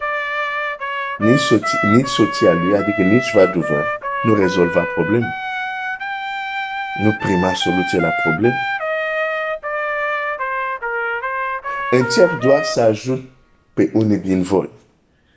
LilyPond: \new Staff \with { instrumentName = "trumpet" } { \time 4/4 \tempo 4 = 150 d''2 cis''4 d''4 | e''4 cis''2 e''4~ | e''4 d''4 cis''4 b'4~ | b'4 fis''2 g''4~ |
g''2 a''4 g''4 | f''4 g''4 dis''2 | d''2 c''4 ais'4 | c''4 cis''4 ais'4 dis''4 | }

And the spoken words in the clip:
nici, soț- nici soția lui, adică nici vaduvă, nu rezolva problema. Nu prima soluție la problem. Încerc doar să ajut pe unii din voi.